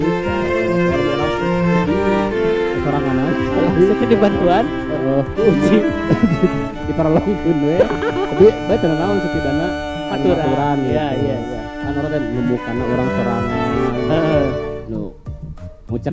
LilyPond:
<<
  \new Staff \with { instrumentName = "violin" } { \time 4/4 \tempo 4 = 129 c''2 d''4 c''4 | ais'4 a'4 g'2~ | g'2.~ g'8 d''8~ | d''8 e''2 fis''4.~ |
fis''1~ | fis''1~ | fis''1 | e''2 d''2 | }
  \new Staff \with { instrumentName = "violin" } { \time 4/4 a'8 ais'8 c''4. ais'4 a'8 | g'4 f'2 e'8 d'8 | e'2.~ e'8 g'8 | f'8 e'4 a'2~ a'8~ |
a'1~ | a'1~ | a'2. b'4~ | b'4 a'8 g'8 fis'2 | }
  \new Staff \with { instrumentName = "viola" } { \time 4/4 f'2.~ f'8. dis'16 | d'4 c'2.~ | c'2.~ c'8 d'8~ | d'4 b8 cis'4 d'4.~ |
d'1~ | d'1~ | d'1~ | d'4 cis'4 a2 | }
  \new Staff \with { instrumentName = "cello" } { \time 4/4 f8 g8 a8 f8 ais4 f4 | g4 a8 ais8 c'2 | c2.~ c8 g8~ | g8 gis4 a4 d4.~ |
d1~ | d1~ | d4 d'4. cis'8 b8 a8 | g4 a4 d2 | }
>>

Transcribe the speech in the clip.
bisa. Heeh, pokoknya mau orang puting sesoranganan Alah, situ dibantuan? Heeh. ku ucing diperolongkeun we tapi bae tenan naon setidaknya anu maturan iya gitu. iya iya kan orang teh nemu kana orang sorangan. Heeh. nu ngocek